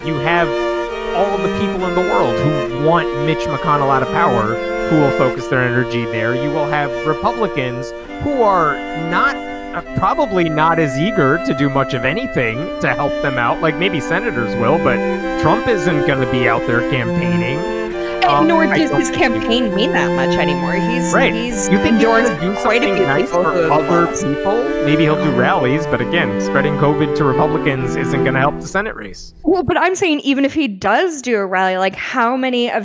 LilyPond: <<
  \new Staff \with { instrumentName = "violin" } { \time 4/4 \tempo 4 = 67 d''4 dis''4 f''8 dis''8 d''4~ | d''8 dis''8 f''4 d''2~ | d''4 f''2 e''4~ | e''2 d''4 g''4~ |
g''2. a''4 | g''2 a''2 | g''4 f''4 e''4 d''4~ | d''4 b'4 a'4 g'4 | }
  \new Staff \with { instrumentName = "violin" } { \time 4/4 ais'2 c''4 ais'4~ | ais'4 c''4 ais'2~ | ais'4 g'2.~ | g'1 |
b'4 c''2. | d''4 c''2. | b'8 cis''8 d''4 a'2~ | a'4. g'4 fis'8 e'4 | }
  \new Staff \with { instrumentName = "viola" } { \time 4/4 f'4 g'4 f'2 | g'4 f'2.~ | f'4 d'2 c'4~ | c'2 d'2~ |
d'8 e'16 f'16 e'8 f'8 g'8 e'8 f'4~ | f'4 e'4 f'4 e'4 | d'4 g'2~ g'8 e'8 | d'2~ d'8 c'8 b4 | }
  \new Staff \with { instrumentName = "cello" } { \time 4/4 ais4 a8 g8 a4 ais4 | a8 g8 a4 ais2~ | ais4 b2 c'4~ | c'2. b4 |
g4 c'8 d'8 e'8 c'8 f8 a8 | ais8 g8 c'4 f2 | g8 a8 b4 cis'4 d'4 | fis8 d8 g4 d4 e4 | }
>>